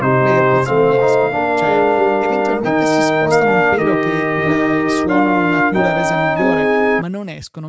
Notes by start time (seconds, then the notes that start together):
0.00 C3 D#4 G4 C5
0.64 A3 C4 C5 F5
1.00 D#4
1.31 A#3 D4 A#4
1.65 G#3
1.96 G3
2.63 D#3 D#4 G5
3.28 A#3 F5
3.45 D4
3.77 D#3 G4 D#5
4.45 D#4
5.08 D4 F4 F5
5.73 C#4 D#4 G5
6.36 C4 G#4 G#5